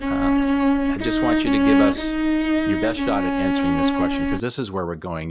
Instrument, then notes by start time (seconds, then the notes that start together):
viola
0.00 C#4
1.00 D#4
1.45 C#4
1.97 D#4
2.96 C#4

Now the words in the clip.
Uh, I just want you to give us your best shot at answering this question because this is where we're going.